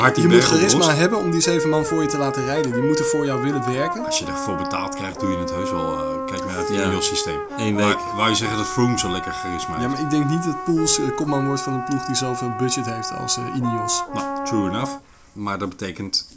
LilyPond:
\new Staff \with { instrumentName = "trombone" } { \time 4/4 \tempo 4 = 128 gis'2. ais'4 | gis'4. ais'16 b'16 ais'4 gis'8 fis'8 | f'8 dis'8 cis'2 c'4~ | c'2 gis'2 |
cis'8 dis'8 f'4 fis'2~ | fis'2. gis'4 | fis'1~ | fis'4 f'4 cis'2 | }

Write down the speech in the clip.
hard die je moet charisma oplost. hebben om die zeven man voor je te laten rijden. Die moeten voor jou willen werken. Als je ervoor betaald krijgt, doe je het heus wel. eh, kijk naar het Ja. Ineos systeem. Eén Maar wou je zeggen dat Froome zo lekker charisma Ja, heeft? maar ik denk niet dat Poels eh, kopman wordt van een ploeg die zoveel budget heeft als eh, Ineos. Nou, true enough. Maar dat betekent